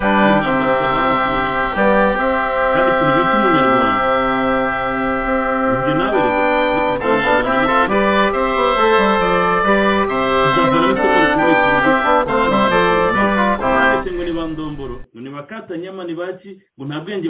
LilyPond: <<
  \new Staff \with { instrumentName = "oboe" } { \time 4/4 \tempo 4 = 137 b'4 e''2. | d''4 e''2.~ | e''1~ | e''2 g''2 |
f''4 e''4 d''4 e''4~ | e''4 d''2 e''4~ | e''4 fis''4 g''4 e''4 | f''8 e''8 d''2 c''4 | }
  \new Staff \with { instrumentName = "oboe" } { \time 4/4 g'1~ | g'1~ | g'1~ | g'1 |
a'4 g'8 a'8 b'4 c''4~ | c''2 b'4 c''4~ | c''8 b'8 a'4 g'2 | c''2 b'4 g'4 | }
  \new Staff \with { instrumentName = "trombone" } { \time 4/4 d'4 c'2. | b4 c'2.~ | c'1~ | c'2 d'2 |
c'8 d'8 e'8 f'8 g'2 | a'2 g'2 | c'4 d'2 c'8 d'8 | c'4 a'4 g'8 f'8 e'4 | }
  \new Staff \with { instrumentName = "bassoon" } { \time 4/4 g4 c2. | g4 c'2. | c1 | c'2 b2 |
a8 b8 c'4 g4 c'8 b8 | a8 g8 f4 g4 c4 | c'2 b4 c'8 b8 | a8 g8 f4 g4 c4 | }
>>